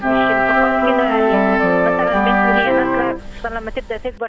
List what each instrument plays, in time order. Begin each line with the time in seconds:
0.00 bassoon C3, clarinet C4, oboe G4, flute E5
0.53 bassoon C4
0.79 bassoon B3
1.06 bassoon A3, oboe A4
1.31 bassoon G3
1.58 bassoon F3, flute D5
2.09 bassoon G3, clarinet B3, oboe G4
2.62 bassoon C3, clarinet E4, flute C5